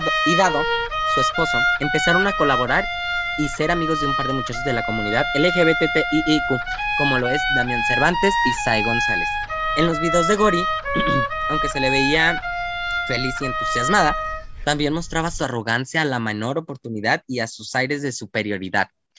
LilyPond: \new Staff \with { instrumentName = "oboe" } { \time 4/4 \tempo 4 = 133 dis''4 ais'4 dis''4 f''4 | fis''4 dis''4 f''2 | dis''2 f''2~ | f''2~ f''8. fis''16 gis''4 |
fis''4 gis''4 ais''4 gis''4~ | gis''4 dis''4 e''4 dis''4 | cis''4 dis''4 gis''4 fis''8 f''8~ | f''4.~ f''16 dis''2~ dis''16 | }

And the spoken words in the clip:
y Dado, su esposo, empezaron a colaborar y ser amigos de un par de muchachos de la comunidad LGBTIQ, como lo es Damián Cervantes y Sai González. En los videos de Gori, aunque se le veía feliz y entusiasmada, también mostraba su arrogancia a la menor oportunidad y a sus aires de superioridad,